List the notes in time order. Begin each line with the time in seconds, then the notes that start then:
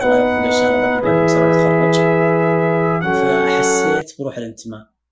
0.00 B3 D#4 B4 F#5
1.02 E3 G#4 E5
3.01 F#3 C#4 A4 F#5